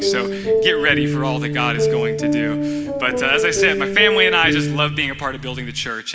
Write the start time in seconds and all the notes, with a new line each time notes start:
0.00 G3
0.44 A3
0.89 D3
1.75 A3
2.19 D4
2.86 C#4
3.10 B3
3.31 A3
3.54 G3
3.97 A3
4.43 D3